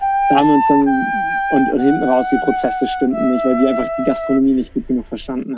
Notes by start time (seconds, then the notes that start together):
0.00 G5
0.39 A5
0.85 G5
1.76 F#5
3.10 E5